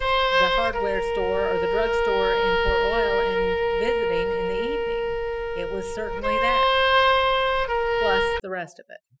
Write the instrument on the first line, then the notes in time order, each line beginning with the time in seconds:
oboe
0.00 C5
0.73 A#4
6.22 C5
7.68 A#4